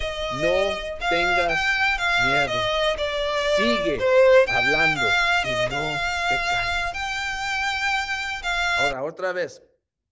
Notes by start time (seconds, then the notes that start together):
0.00 D#5
1.00 F5
1.48 G5
1.97 F5
2.47 D#5
2.97 D5
3.99 C5
4.47 G5
4.95 F5
5.43 D#5
5.70 F5
6.93 G5
8.43 F5